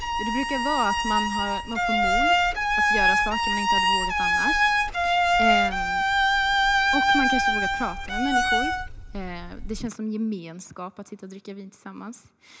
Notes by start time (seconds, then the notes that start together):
0.00 A#5
1.75 F5
2.55 G#5
3.31 A#5
4.09 G#5
4.94 F5
5.71 G5
8.08 F#5